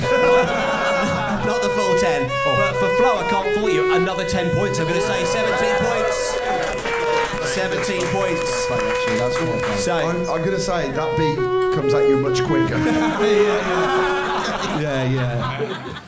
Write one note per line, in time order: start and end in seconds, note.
0.02 0.46 B4
0.46 1.37 C#5
1.40 2.27 B4
2.27 2.72 C#5
2.72 3.17 B4
3.19 3.42 A#4
3.43 3.64 G#4
3.64 4.09 F#4
4.09 6.82 B4
6.82 7.28 A#4
7.29 10.92 B4
10.93 11.37 A#4
11.37 11.81 F#4
11.81 12.26 G#4
12.26 12.48 F#4
12.48 12.70 E4
12.71 13.16 D#4
13.16 13.62 G#4
13.62 14.53 F#4